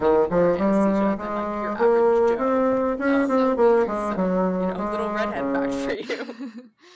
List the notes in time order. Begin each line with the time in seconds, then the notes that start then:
0.00 D#3
0.30 F3
0.58 G3
1.17 G#3
1.78 A#3
2.37 C4
2.99 C#4
3.28 C4
3.56 A#3
3.86 G#3
4.16 F#3
4.77 G#3
5.34 C#3